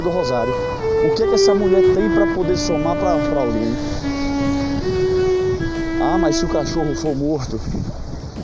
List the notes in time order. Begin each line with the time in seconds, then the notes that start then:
0.00 B4
0.79 A4
1.21 G4
1.59 F#4
1.97 E4
2.41 D4
4.01 C#4
4.81 F#4
5.58 E4